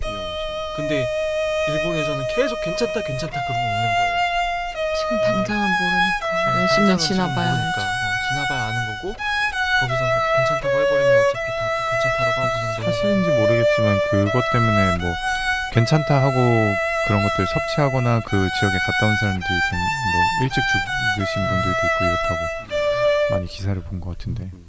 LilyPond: \new Staff \with { instrumentName = "violin" } { \time 4/4 \tempo 4 = 82 dis''1~ | dis''8 f''2 dis''4 gis''8~ | gis''8 e''4 fis''2~ fis''8~ | fis''8 gis''8 fis''8 e''4 cis''4 e''8~ |
e''4. d''2 e''8~ | e''8 fis''4 e''2~ e''8~ | e''4 fis''4. g''8 a''4 | g''8 fis''8 e''2 d''4 | }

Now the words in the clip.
위험하죠. 근데 일본에서는 계속 괜찮다 괜찮다 그러고 있는 거예요. 지금 당장은 모르니까 네, 몇십 년 당장은 지금 지나봐야 모르니까. 알죠. 어, 지나봐야 아는 거고 거기서 그렇게 괜찮다고 해버리면 어차피 다들 괜찮다라고 하고 그냥 사실인지 넘어가니까. 모르겠지만 그것 때문에 뭐 괜찮다 하고 그런 것들 섭취하거나 그 지역에 갔다 온 사람들이 굉- 뭐 일찍 죽으신 네. 분들도 있고 이렇다고 많이 기사를 본 것 같은데 음.